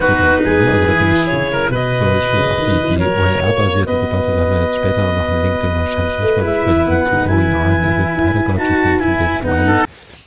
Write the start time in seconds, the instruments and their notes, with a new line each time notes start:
0.00 tuba B3, cello D#4, oboe F#4, clarinet B4
0.44 tuba G#3, oboe G#4
0.86 tuba E3, cello E4
1.26 tuba C#3, clarinet C#5
1.51 oboe A#4
1.69 tuba B2, cello F#4, oboe B4, clarinet D#5
2.36 tuba C#3
2.57 tuba D#3
2.80 tuba E3
2.98 tuba F#3, oboe A#4, clarinet C#5
3.44 tuba A#3, oboe C#5
3.86 tuba B3, oboe B4, clarinet D#5
6.21 tuba A3
6.41 tuba G#3, cello E4, clarinet E5
6.64 tuba E3
6.85 tuba B3, clarinet F#5
7.09 cello D#4
7.27 tuba E3, cello E4, clarinet G#5
8.15 tuba E4
8.57 tuba D#4, cello F#4, clarinet A5
8.98 cello E4, tuba E4, clarinet G#5
9.41 tuba B3, cello D#4, clarinet F#5
9.66 oboe A4